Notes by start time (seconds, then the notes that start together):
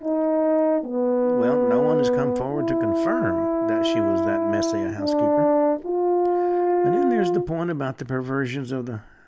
0.00 D#4
0.83 B3
2.49 E4
4.97 D4
5.84 F4